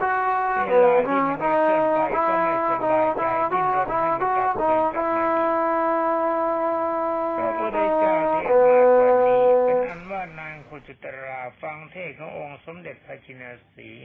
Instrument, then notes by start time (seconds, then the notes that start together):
trombone
0.00 F#4
0.68 B3
1.03 C#4
1.39 D#4
2.12 E4
2.80 D#4
3.17 E4
3.51 F#4
3.88 E4
4.20 F#4
4.59 D#4
4.93 E4
7.72 D#4
8.47 B3